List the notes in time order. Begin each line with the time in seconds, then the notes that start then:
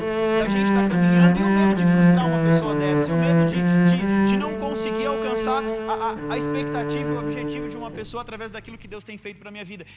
0.00 A3
0.46 G3
0.92 F3
1.36 G3
1.76 F3
2.22 E3
2.63 D3
3.07 E3
3.54 F3
3.98 G3
4.41 A3
6.16 D3